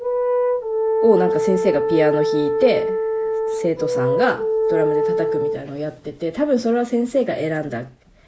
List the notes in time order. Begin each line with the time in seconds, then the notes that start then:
0.00 B4
0.62 A4
3.75 B4
4.36 A4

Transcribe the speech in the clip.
をなんか先生がピアノ弾いて生徒さんがドラムで叩くみたいのをやってて多分それは先生が選んだ